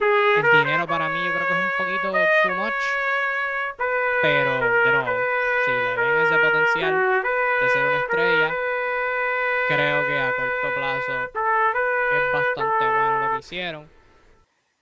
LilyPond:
\new Staff \with { instrumentName = "trumpet" } { \time 4/4 \tempo 4 = 143 gis'4 ais'8 c''8 cis''2~ | cis''4 dis''4 cis''2~ | cis''4 b'2 ais'4 | b'2~ b'16 ais'4.~ ais'16~ |
ais'16 fis'4 b'2 ais'8.~ | ais'16 b'2.~ b'8.~ | b'2. a'4 | b'2 a'2 | }